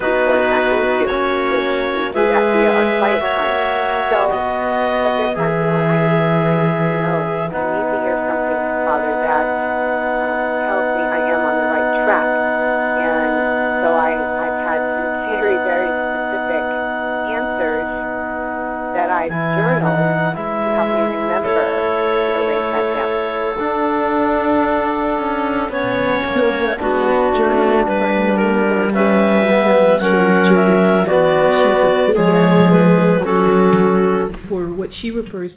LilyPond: <<
  \new Staff \with { instrumentName = "clarinet" } { \time 4/4 \tempo 4 = 56 b'4 cis''4 e''2 | dis''4 e''2 fis''4~ | fis''1~ | fis''1~ |
fis''2 gis''8 fis''8 e''4 | cis''2 fis''2~ | fis''2. e''4 | fis''8 e''8 d''4 cis''8 b'8 a'4 | }
  \new Staff \with { instrumentName = "clarinet" } { \time 4/4 fis'2 b'4 cis''4 | b'1~ | b'1~ | b'1~ |
b'1 | a'1 | cis''4 fis'4 b'8 ais'8 b'4 | ais'4 fis'4 gis'4 fis'4 | }
  \new Staff \with { instrumentName = "trombone" } { \time 4/4 dis'4 cis'4 gis'4 fis'4~ | fis'4 gis'2 dis'4~ | dis'1~ | dis'1~ |
dis'2 e'8 dis'8 e'4~ | e'2 d'2 | cis'4 d'2 cis'8 b8 | cis'4 b4 gis4 cis'4 | }
  \new Staff \with { instrumentName = "cello" } { \time 4/4 b4 ais4 gis4 ais4 | b4 e2 b4~ | b1~ | b1~ |
b2 e4 gis4 | a2 d'4. cis'8 | b8 ais8 b8 a8 g2 | fis4 b4 f4 fis4 | }
>>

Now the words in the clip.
be poured back into, which we do that via our quiet time. So, but there's times, you know what, I need I need to know, I need to hear something, Father, that um, tells me I am on the right track. And so I I've had some very very specific answers that I've journaled to help me remember to erase that doubt. So the uh, journaling part, you know, one of our guests that we've had on the show is Julia Cameron, and she's a big, app, you know, proponent for what she refers